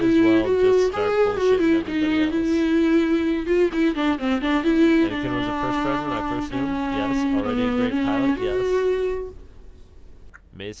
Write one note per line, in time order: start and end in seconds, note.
0.00 0.44 E4
0.44 0.90 F#4
0.92 1.36 G#4
1.36 1.59 F#4
1.59 1.82 E4
1.87 2.30 D#4
2.30 3.46 E4
3.46 3.69 F4
3.72 3.95 E4
3.95 4.18 D4
4.19 4.41 C4
4.41 4.63 D4
4.63 5.09 E4
5.09 6.49 D4
6.50 7.43 C#4
7.43 7.89 B3
7.89 8.36 C#4
8.36 9.29 F#4